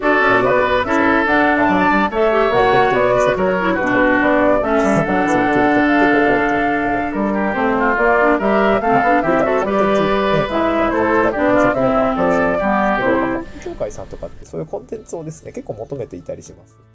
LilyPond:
<<
  \new Staff \with { instrumentName = "flute" } { \time 4/4 \tempo 4 = 143 d''2 e''4 fis''8. a''16~ | a''4 e''4 fis''4 d''4 | cis''4 b'4 d''4 e''4 | fis''2 f''2~ |
f''4 ais'4 c''4 d''4 | e''4 f''4 e''4 d''4~ | d''4 e''4 c''4 d''4 | e''4 d''2 c''4 | }
  \new Staff \with { instrumentName = "oboe" } { \time 4/4 a'4 b'4 a'2 | d''4 cis''2~ cis''8 b'8 | ais'4 fis'2 a'4~ | a'1~ |
a'4. g'4 f'4. | ais'4 a'4 g'8 a'8 b'4~ | b'2 a'4 g'8 f'8 | e'4 a'4 g'2 | }
  \new Staff \with { instrumentName = "clarinet" } { \time 4/4 fis'2 e'4 d'4~ | d'4 a'8 g'8 fis'2~ | fis'8 e'8 d'2 cis'4 | d'1~ |
d'2 c'4 ais8 d'8 | g'4 c'8 d'8 e'8 fis'8 g'4~ | g'4 e'2 d'4 | c'2 b4 e'4 | }
  \new Staff \with { instrumentName = "bassoon" } { \time 4/4 d'8 cis'8 b4 cis'4 d'4 | fis8 g8 a4 ais4 b4 | fis4 b,4 b4 a8 g8 | fis8 e8 d2.~ |
d4 g4 a4 ais4 | g4 a8 b8 c'4 g4~ | g4 gis4 a4 b4 | c'4 f4 g4 c4 | }
>>